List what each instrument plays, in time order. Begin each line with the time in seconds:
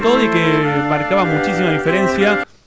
0.00 double bass A3, cello E4, trumpet A4 C5
0.61 cello D4, double bass D4, trumpet F5
1.23 double bass B3, trumpet G4
1.85 cello C4, double bass C4, trumpet E5
2.17 cello D4, trumpet F5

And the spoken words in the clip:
todo y que marcaba muchísima diferencia